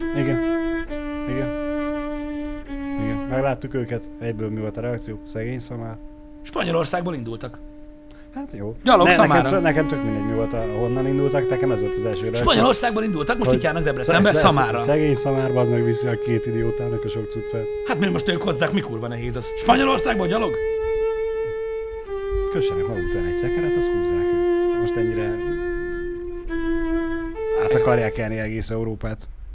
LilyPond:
\new Staff \with { instrumentName = "viola" } { \time 4/4 \tempo 4 = 68 e'4 d'2 cis'4 | d'1~ | d'2 cis'2 | fis'2 gis'2~ |
gis'1~ | gis'2 a'2~ | a'4 g'4 f'2~ | f'2 e'4 a'4 | }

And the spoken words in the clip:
Igen. Igen. Igen. Megláttuk őket, egyből mi volt a reakció, szegény szamár. Spanyolországból indultak. Hát jó. Gyalog nekem, szamára. tök- nekem tök mindegy, mi volt, a, honnan indultak, nekem ez volt az első reakció. Spanyolországból indultak, most itt járnak Debrecenbe, sze- sze- szamára. Szegény szamárba, az meg viszi a két idiótának a sok cuccát. Hát mi most ők hozzák, mikor van nehéz az? Spanyolországból gyalog? Kössenek maguk után egy szekeret, azt húzzák ők. Most ennyire Át Igen. akarják elni egész Európát.